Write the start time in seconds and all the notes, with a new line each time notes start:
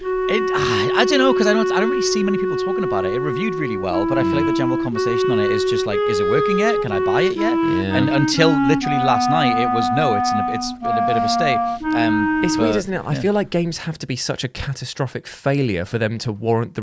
0.00 F#4
3.89 E4
4.92 F#4
5.88 G#4
6.87 F#4
7.34 E4
7.86 D#4
8.33 C#4
8.79 B3
10.80 A#3
11.80 D#4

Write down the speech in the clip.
It, ah, I don't know because I don't. I don't really see many people talking about it. It reviewed really well, but I Mm. feel like the general conversation on it is just like, is it working yet? Can I buy it yet? Yeah. And until literally last night, it was no. It's in a, it's in a bit of a state. Um, It's but, weird, isn't it? I yeah. feel like games have to be such a catastrophic failure for them to warrant the